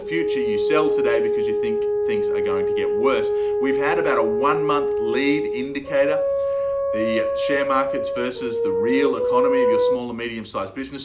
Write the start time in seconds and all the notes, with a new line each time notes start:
0.00 G#4
5.84 C#5
8.34 A#4
9.16 B4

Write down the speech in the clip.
future. You sell today because you think things are going to get worse. We've had about a one month lead indicator the share markets versus the real economy of your small and medium sized business.